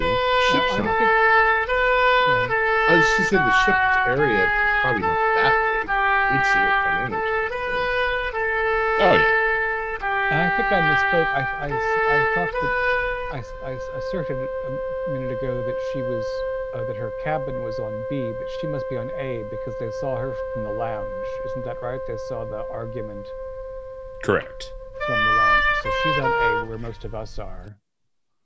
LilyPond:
\new Staff \with { instrumentName = "oboe" } { \time 4/4 \tempo 4 = 72 b'4 a'4 b'4 a'4 | fis'4 gis'4 a'4 g'4~ | g'8 a'8 b'4 a'2 | g'2 a'4 b'4 |
c''1~ | c''1~ | c''1~ | c''2 d''4 c''8 ais'8 | }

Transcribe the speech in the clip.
Yeah, Ship's I not. think. Go ahead. I was just going to say the ship's area is probably not that big. We'd see her come in if she came in. Oh yeah, I think I misspoke. I, I, I thought that I, I asserted a minute ago that she was uh, that her cabin was on B, but she must be on A because they saw her from the lounge. Isn't that right? They saw the argument correct. from the lounge. So she's on A, where most of us are,